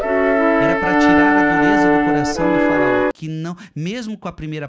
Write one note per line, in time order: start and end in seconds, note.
0.00 0.79 C#4
0.00 0.35 F#4
0.00 2.35 A4
0.00 0.78 E5
0.35 0.74 E4
0.79 1.56 D4
0.79 2.34 D4
0.79 2.35 F#5
1.56 2.34 D3
2.34 3.11 D4
2.34 2.72 E4
2.34 3.11 G#4
2.34 3.11 B4
2.72 3.11 F#4